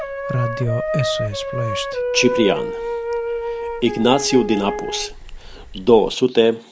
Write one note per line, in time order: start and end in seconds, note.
0.00 0.64 C#5
0.64 1.28 D#5
1.30 1.93 C#5
1.93 2.55 B4
2.55 3.82 A#4
3.84 5.12 G#4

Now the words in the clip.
Radio SOS Ploiești. Ciprian Ignațiu din Apus